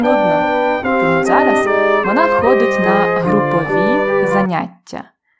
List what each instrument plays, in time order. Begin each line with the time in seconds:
0.00 tuba B3, trombone D4, horn D5, trumpet G5
0.42 horn B4
0.83 tuba C4, trombone C4, horn G4, trumpet F5
1.25 trombone D4, trumpet D#5
1.62 tuba G#3, trombone D#4, trumpet D5
2.03 trombone F4, horn C5, trumpet C5
2.41 tuba G3, trombone G4, trumpet D#5
2.83 tuba F3, trombone G#4
3.23 tuba D3, trombone F4, trumpet D5
3.67 tuba G3, trombone D4, horn B4
4.07 trombone G4
4.29 trombone F4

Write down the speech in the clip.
нудно. Тому зараз вона ходить на групові заняття.